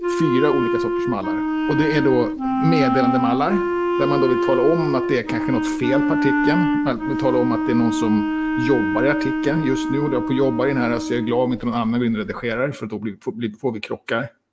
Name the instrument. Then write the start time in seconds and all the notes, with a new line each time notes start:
clarinet
0.00 F4
1.20 D#4
2.35 C4
3.47 F4
5.23 D#4
5.78 D4
6.96 D#4